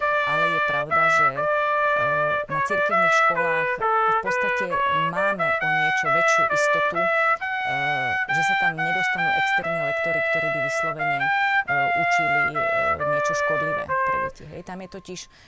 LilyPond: \new Staff \with { instrumentName = "trumpet" } { \time 4/4 \tempo 4 = 134 d''2 e''4 d''4~ | d''4. cis''8 d''8 e''4 b'8~ | b'8 a'4 b'4 cis''4 d''8 | e''8 fis''4 e''4 d''4 e''8~ |
e''8 fis''2 g''4 fis''8~ | fis''8 g''4 e''2~ e''8~ | e''8 f''8 g''4 f''2 | e''4 d''2 c''4 | }